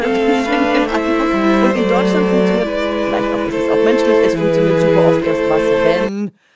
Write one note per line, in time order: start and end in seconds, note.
0.00 1.30 A3
0.00 0.46 C4
0.00 0.43 A4
0.00 0.87 F5
0.44 0.90 D4
0.44 0.87 B4
0.87 1.74 E4
0.87 2.61 C5
0.87 1.74 E5
1.32 1.74 G3
1.74 2.61 F#3
1.74 2.61 A3
1.74 3.48 D5
2.61 3.48 G#3
2.61 6.09 E4
2.61 3.51 B4
3.50 4.32 A3
3.50 4.36 A4
3.50 4.36 C5
4.32 5.19 E3
4.32 5.23 G#4
4.32 5.22 B4
5.22 6.09 A3
5.22 6.09 A4
5.22 6.09 C5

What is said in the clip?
ein bisschen den Eindruck. Und in Deutschland funktioniert, vielleicht auch ist es auch menschlich, es funktioniert super oft erst was, wenn